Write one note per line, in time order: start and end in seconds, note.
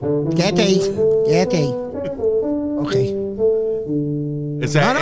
0.01 0.24 D3
0.24 0.48 E3
0.50 0.70 F3
0.70 0.94 G3
0.95 1.44 A3
1.44 1.92 B3
1.94 2.18 C#4
2.18 2.42 A3
2.42 2.89 D4
2.89 3.37 G3
3.37 3.86 A3
3.86 4.83 D3